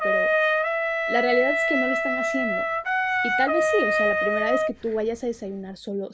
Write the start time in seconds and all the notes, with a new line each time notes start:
0.00 D#5
0.63 E5
2.84 F#5
3.47 D#5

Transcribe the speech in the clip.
pero la realidad es que no lo están haciendo. Y tal vez sí, o sea, la primera vez que tú vayas a desayunar solo,